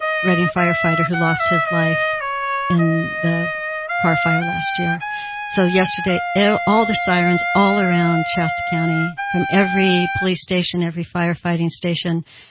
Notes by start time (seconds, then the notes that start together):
0.00 D#5
0.55 E5
1.12 F#5
1.39 E5
1.65 D#5
2.20 C#5
2.78 D#5
3.88 F5
4.41 G5
4.99 G#5
6.08 F5
9.16 G5